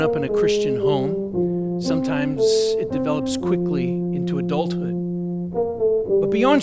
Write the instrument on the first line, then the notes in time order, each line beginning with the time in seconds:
tuba
0.00 A#3
0.27 G#3
0.79 G3
1.33 F3
1.84 C4
2.37 A3
2.89 C4
3.41 F3
5.54 A#3
5.78 A3
6.08 G3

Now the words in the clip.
up in a Christian home. Sometimes it develops quickly into adulthood. But beyond